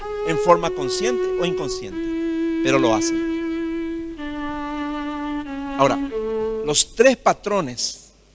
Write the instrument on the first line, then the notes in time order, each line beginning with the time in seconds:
viola
0.00 G#4
0.62 F#4
1.91 E4
4.17 D4
5.45 C#4
6.10 A3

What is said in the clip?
en forma consciente o inconsciente, pero lo hacen. Ahora, los tres patrones